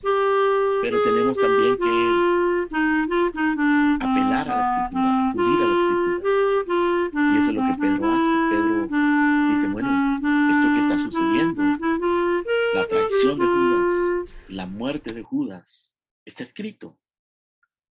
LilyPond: \new Staff \with { instrumentName = "clarinet" } { \time 4/4 \tempo 4 = 135 g'2 gis'4 g'4 | f'2 dis'4 f'8 dis'8 | d'4 c'4 b4 c'4 | f'2 g'4 f'4 |
d'4 c'8 d'8 e'2 | d'2 cis'4 d'4~ | d'4 e'4 d'8 e'8 f'4 | ais'4 a'8 g'8 f'2 | }